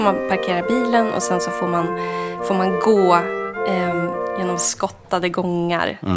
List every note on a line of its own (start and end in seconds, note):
0.00 0.32 C4
0.00 0.61 G4
0.00 1.18 C5
0.00 0.60 D#5
0.32 0.61 A#3
0.60 1.18 A3
0.60 2.95 F4
0.60 0.90 F5
0.91 1.20 D#5
1.18 1.77 A#3
1.18 1.79 A#4
1.18 1.78 D5
1.78 2.37 F3
1.78 2.38 A4
1.78 2.37 C5
2.37 2.66 A#3
2.37 3.57 A#4
2.37 2.95 D5
2.67 2.95 A3
2.95 3.54 G3
2.95 3.54 G4
2.95 3.53 E5
3.53 3.83 A3
3.53 4.72 F4
3.53 4.43 C5
3.53 4.12 F5
3.86 4.13 F3
4.12 4.72 A#3
4.12 4.71 D5
4.43 4.73 A#4